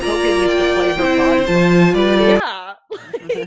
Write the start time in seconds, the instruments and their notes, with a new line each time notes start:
0.00 cello A#3, viola F4, violin D5 A#5
0.48 violin G5
0.97 cello C4, viola E4, violin C5
1.46 cello F3, viola F4, violin A5
1.93 cello G3, violin B4 D5
2.18 violin A4